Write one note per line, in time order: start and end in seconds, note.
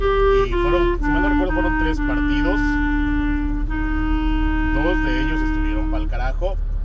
0.00 0.48 G4
0.49 0.97 F4
0.99 1.46 D4
1.46 1.95 D#4
1.95 3.65 D4
3.67 6.08 D#4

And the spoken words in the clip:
y fueron, si mal no recuerdo, fueron tres partidos. Dos de ellos estuvieron para el carajo.